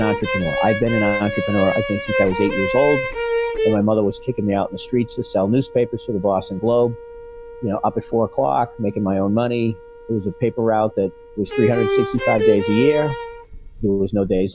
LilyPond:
\new Staff \with { instrumentName = "violin" } { \time 4/4 \tempo 4 = 143 ais'8 c''8 cis''4 c''4 cis''4~ | cis''4 c''8 ais'8 c''4. ais'8~ | ais'8 a'8 ais'2.~ | ais'1~ |
ais'1~ | ais'1~ | ais'2.~ ais'8 gis'8 | g'4 c''8 a'8 ais'2 | }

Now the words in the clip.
entrepreneur. I've been an entrepreneur, I think, since I was eight years old. When my mother was kicking me out in the streets to sell newspapers for the Boston Globe, you know, up at four o'clock, making my own money. It was a paper route that was 365 days a year. There was no days